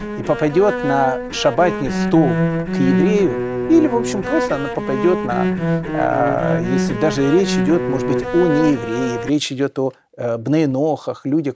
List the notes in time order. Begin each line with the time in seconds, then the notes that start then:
0.00 G#3
0.26 A#3
0.50 B3
1.32 A#3
1.58 G#3
1.88 F#3
2.12 E3
2.66 F#3
3.20 B2
4.23 B3
4.51 A#3
4.76 G#3
5.30 F#3
5.58 E3
5.86 D#3
6.12 C#3
6.39 E3
6.63 F#3
6.91 G#3
7.17 A#3
7.42 F#3
7.71 B2
8.23 B3
8.73 A#3